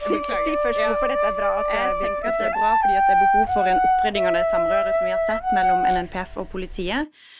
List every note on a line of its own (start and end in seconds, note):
0.00 2.22 D5
2.22 2.53 E5
2.53 2.82 A5
2.82 3.46 G5
3.46 4.10 F#5
4.13 5.40 E5
5.40 6.03 F#5